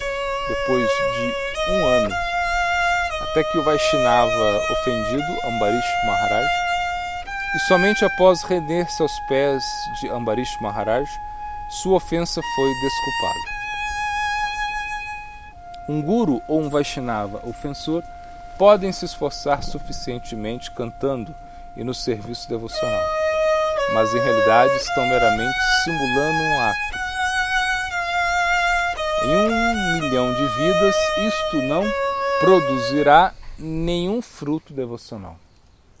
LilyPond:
\new Staff \with { instrumentName = "violin" } { \time 4/4 \tempo 4 = 58 cis''4. dis''8 f''4 dis''4~ | dis''4 f''2 g''4 | gis''1 | ais''4 gis''2 f''4~ |
f''1~ | f''2 dis''4 cis''4 | f''8 fis''8 gis''4 fis''4 f''4 | dis''8 f''16 fis''16 dis''4.~ dis''16 cis''4~ cis''16 | }